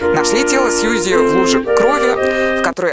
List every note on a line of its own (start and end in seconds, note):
0.00 1.08 A#3
0.00 1.07 D4
0.00 1.64 F4
0.00 1.08 A#4
1.08 1.62 A3
1.08 1.64 C4
1.08 1.64 C5
1.64 2.20 A#3
1.64 2.73 G4
1.64 2.15 A#4
1.64 2.15 D5
2.15 2.73 C4
2.15 2.70 C5
2.15 2.69 D#5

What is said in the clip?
Нашли тело Сьюзи в луже крови, в которой